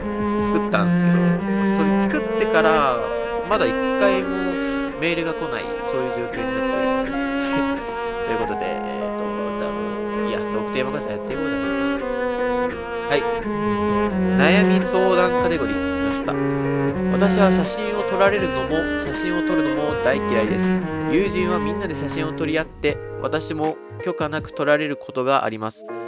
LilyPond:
\new Staff \with { instrumentName = "cello" } { \time 4/4 \tempo 4 = 85 gis4 f4 g4 a4 | ais4 c'4 cis'4 ais4~ | ais4 c'4 cis'4 ais4 | gis1 |
cis'4 b4 ais4 gis4 | fis4 b4 cis'4 cis4 | fis4 ais4 c'8 d'8 dis'4 | ais8 gis8 fis8 dis8 gis4 cis4 | }